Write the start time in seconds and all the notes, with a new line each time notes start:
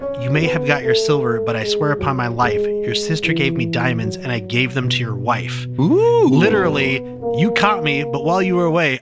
0.00 C#4
0.43 B3
0.82 A3
1.61 G#3
1.98 F#3
2.42 G#3
3.23 E3
4.01 F#3
4.81 B2
6.40 B3
7.21 A#3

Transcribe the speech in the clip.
You may have got your silver, but I swear upon my life, your sister gave me diamonds, and I gave them to your wife. Ooh. Literally." You caught me, but while you were away,